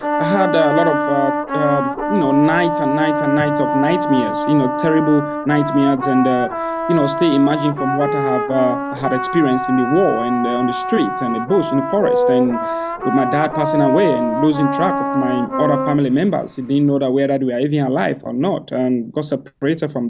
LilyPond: \new Staff \with { instrumentName = "trombone" } { \time 4/4 \tempo 4 = 120 d'2. cis'4 | d'1~ | d'2. e'4 | fis'4 e'2~ e'8 fis'8 |
gis'4 cis'4 fis'2~ | fis'2. e'4 | b4 e'4 fis'4 dis'4~ | dis'4 cis'2 c'4 | }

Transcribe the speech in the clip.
I had a lot of, uh, uh, you know, nights and nights and nights of nightmares, you know, terrible nightmares, and uh, you know, still imagine from what I have uh, had experienced in the war and uh, on the streets and the bush in the forest, and with my dad passing away and losing track of my other family members. He didn't know that whether they were even alive or not, and got separated from